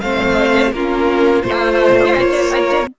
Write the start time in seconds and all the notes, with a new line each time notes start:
0.00 A3 C4 C5 F5
0.72 A#3 C#4 F4 A#4
1.42 A3 F4 C5
2.18 A#3 C#5
2.51 A#4